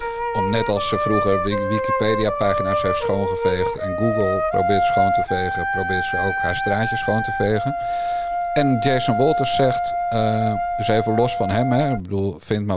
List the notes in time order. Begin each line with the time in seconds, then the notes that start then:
0.00 A#4
0.74 D5
1.50 C5
2.25 D5
3.00 A#4
3.77 D#5
4.50 F5
5.27 G5
7.50 F5